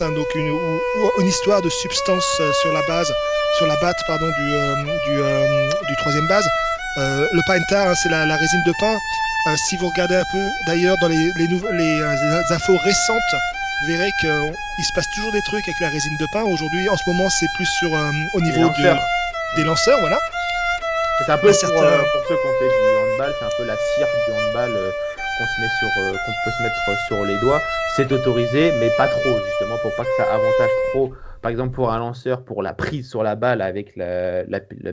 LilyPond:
\new Staff \with { instrumentName = "violin" } { \time 4/4 \tempo 4 = 62 b'2 cis''4 d''4 | e''4 d''4 e''4 fis''4 | g''4 a''4 g''2 | e''4 f''4 g''4 gis''4~ |
gis''4 g''2 f''4 | e''4 f''8 e''8 d''4 c''4 | d''2 g''4 f''4 | e''4 d''2 c''4 | }